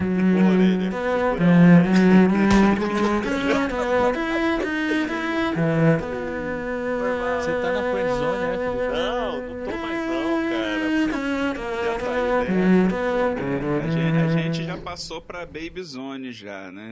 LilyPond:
\new Staff \with { instrumentName = "cello" } { \time 4/4 \tempo 4 = 130 fis2 b4 f4 | fis4 g4 gis4 cis'4 | b4 e'4 dis'4 e'4 | e4 b2.~ |
b1~ | b4 e'2 dis'4 | cis'4 ais4 b4 fis4 | b4 cis8 d8 e2 | }